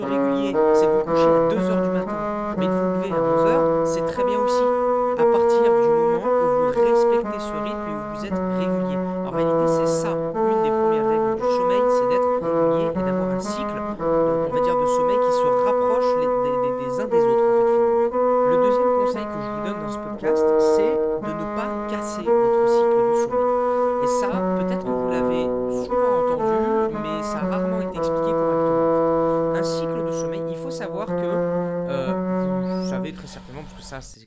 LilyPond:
\new Staff \with { instrumentName = "bassoon" } { \time 4/4 \tempo 4 = 58 cis8 dis8 e8 fis8 gis8 fis8 e4 | b4 ais4 b8 ais8 gis4 | fis4 e4 a4 b4 | e8 fis8 gis8 e8 b2~ |
b8 ais4 b4 gis4 dis8~ | dis8 gis4 ais4 b4 fis8 | b,4 b8 a8 gis8 fis8 e4~ | e2 f4 fis4 | }